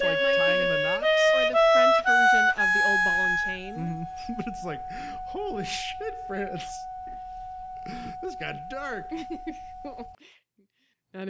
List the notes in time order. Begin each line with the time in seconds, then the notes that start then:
0.00 C#5
1.01 D#5
1.53 E5
2.04 F#5
2.56 G#5
3.56 F#5